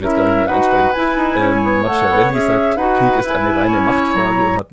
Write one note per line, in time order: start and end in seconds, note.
0.00 0.46 C#4
0.00 0.48 E4
0.00 0.47 A#4
0.00 0.47 E5
0.47 0.94 D#4
0.47 0.94 F#4
0.47 1.39 B4
0.47 0.92 F#5
0.92 1.85 E4
0.92 1.16 E4
0.92 1.84 G#5
1.16 1.37 D#4
1.37 1.60 C#4
1.37 2.76 C#5
1.63 1.84 B3
1.84 2.07 A3
1.84 2.31 A4
1.84 2.32 F#5
2.09 2.31 B3
2.31 2.76 C#4
2.31 2.77 G#4
2.31 2.76 E5
2.76 3.22 D#4
2.76 3.24 F#4
2.76 3.67 B4
2.76 3.22 F#5
3.23 3.69 E4
3.23 4.59 E4
3.23 4.14 G#5
3.67 4.14 C#4
3.67 4.59 C#5
4.14 4.59 F#3
4.14 4.59 A#5